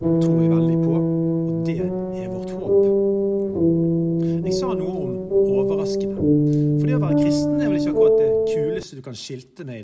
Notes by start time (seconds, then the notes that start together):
0.01 E3
1.76 F#3
2.66 G3
3.55 E3
4.42 F#3
5.29 G3
6.19 D3
7.06 D4
7.93 A3